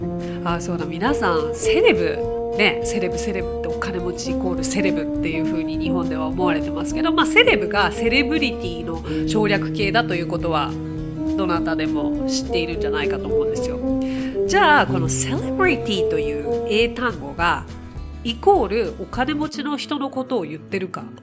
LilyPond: \new Staff \with { instrumentName = "tuba" } { \time 4/4 \tempo 4 = 113 f2 ais4 a4 | ais1 | c'4 d'4 dis'4 c'4 | d'4 dis'4 gis4 ais4~ |
ais4 dis2.~ | dis4 dis'4. d'8 c'8 ais8 | gis8 g8 a8 b8 c'4 g4 | c4 c'8 ais8 a4 ais4 | }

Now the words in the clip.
あ、そうだ、皆さん、セレブね、セレブセレブってお金持ちイコールセレブっていう風に日本では思われてますけど、まあ、セレブがセレブリティの省略形だということはどなたでも知っているんじゃないかと思うんですよじゃあこのセレブリティという英単語がイコールお金持ちの人のことを言ってるか